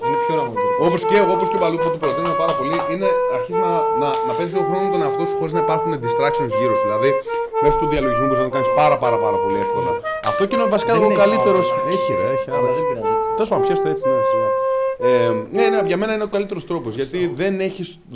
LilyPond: \new Staff \with { instrumentName = "saxophone" } { \time 4/4 \tempo 4 = 120 ais'4 b'4 a'4. b'8 | cis''2 b'4 a'4~ | a'4 g'2 a'4 | ais'4 c''4. ais'8 a'4 |
d''4 c''4 ais'2 | dis''8 d''8 c''8 ais'8 c''2~ | c''4 b'4 a'4 g'4 | c''2 b'4 g'4 | }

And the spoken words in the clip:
Είναι πιο ωραίο να το τρυπήσω. Όπως και εγώ, όπως και ο Μπαλού που του προτείνουμε πάρα πολύ, είναι αρχίζεις να, να, να παίρνεις λίγο χρόνο με τον εαυτό σου χωρίς να υπάρχουν distractions γύρω σου. Δηλαδή, μέσω του διαλογισμού μπορείς να το κάνεις πάρα, πάρα, πάρα πολύ εύκολα. Αυτό και είναι βασικά Δεν ο έχει καλύτερο. άλλο. Έχει, ρε, έχει Αλλά άρα. δεν πειράζει έτσι. Τέλος πάντων, πιάσ' το έτσι, ναι, σιγά. Ε, ναι, ναι, για μένα είναι ο καλύτερος τρόπος. Γιατί δεν έχεις